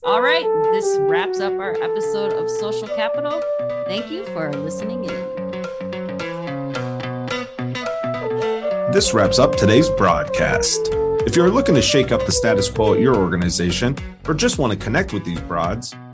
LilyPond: \new Staff \with { instrumentName = "horn" } { \time 4/4 \tempo 4 = 146 b'4 a'4 g'4 fis'4 | a'2. d''4~ | d''2 c''2~ | c''1~ |
c''2. e''4 | a'4 d''4 c''2~ | c''8 d''8 c''8 ais'8 a'4. b'8 | cis''4 d''8 c''8 b'4 a'4 | }